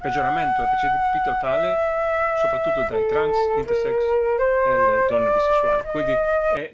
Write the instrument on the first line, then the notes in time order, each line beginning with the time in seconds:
flute
0.00 F#5
1.43 E5
2.91 A4
3.66 A#4
4.38 C5
5.09 D5
5.84 D#5